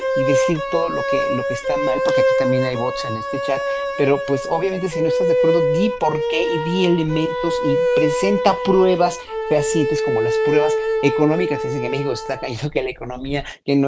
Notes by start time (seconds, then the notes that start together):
0.00 C5
0.56 C#5
1.63 C5
2.73 C#5
4.91 B4
6.00 A#4
7.08 B4
9.25 A4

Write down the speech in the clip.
y decir todo lo que, lo que está mal, porque aquí también hay bots en este chat, pero pues obviamente si no estás de acuerdo, di por qué y di elementos y presenta pruebas fehacientes como las pruebas económicas dicen que México está cayendo, que la economía, que no